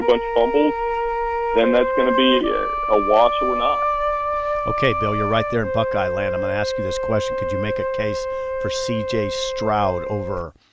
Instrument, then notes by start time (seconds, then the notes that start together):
flute
0.00 A#4
1.61 C5
2.42 D5
5.59 C5